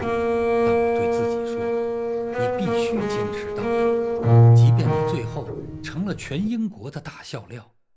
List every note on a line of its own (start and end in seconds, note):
0.00 2.34 A#3
2.34 2.64 B3
2.64 2.95 A#3
2.99 3.61 G#3
3.61 4.24 A#3
4.24 4.85 A#2
4.85 5.48 D#3